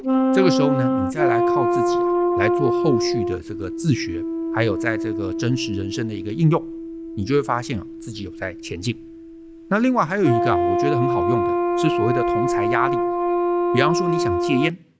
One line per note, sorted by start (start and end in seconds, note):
0.00 1.13 C4
1.13 3.39 F4
3.39 10.17 E4
10.17 14.70 F4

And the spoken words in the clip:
这个时候呢，你再来靠自己啊来做后续的这个自学，还有在这个真实人生的一个应用，你就会发现啊自己有在前进。那另外还有一个啊，我觉得很好用的是所谓的同才压力。比方说你想戒烟，